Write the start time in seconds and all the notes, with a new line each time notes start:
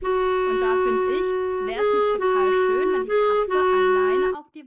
0.01 F#4
1.75 G#4
2.18 F#4
3.06 G#4
3.47 F#4